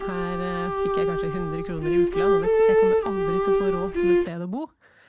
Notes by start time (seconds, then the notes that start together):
0.00 G4
1.81 F4
2.13 G4
2.43 A4
3.02 G4
3.94 F4